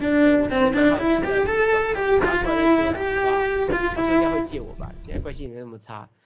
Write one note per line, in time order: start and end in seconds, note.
0.00 0.49 D4
0.50 0.73 C4
0.73 0.98 D4
0.98 1.23 E4
1.24 1.46 G4
1.46 1.95 A4
1.95 2.20 G4
2.24 2.45 F4
2.45 2.94 E4
2.95 3.69 G4
3.72 3.95 F4
3.95 4.44 E4